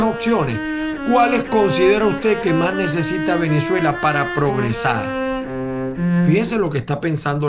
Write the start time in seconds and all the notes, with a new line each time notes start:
0.00 A#3
0.50 D#4
0.96 C#4
1.47 C4
2.00 C#4
2.21 A#3
2.45 C4
2.70 D4
2.95 D#4
3.46 E4
3.92 F4
4.47 G#3
4.70 A#3
4.94 C4
5.45 C3
5.96 F3